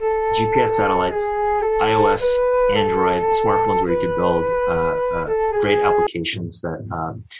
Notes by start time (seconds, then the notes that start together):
0.00 A4
1.10 G#4
1.61 A4
2.20 B4
2.74 A4
3.87 B4
5.27 A4
5.52 G#4